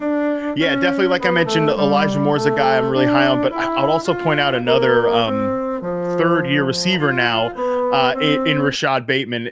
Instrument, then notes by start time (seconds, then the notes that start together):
bassoon
0.00 D4
0.59 C#4
1.19 B3
1.45 A3
1.75 G3
2.35 A3
2.93 D4
3.50 E4
4.04 F4
4.65 A#3
5.25 C4
5.81 F3
6.98 F4
7.55 B3
8.13 C4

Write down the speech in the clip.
Yeah, definitely. Like I mentioned, Elijah Moore is a guy I'm really high on, but I would also point out another um, third year receiver now uh, in, Rashod Bateman.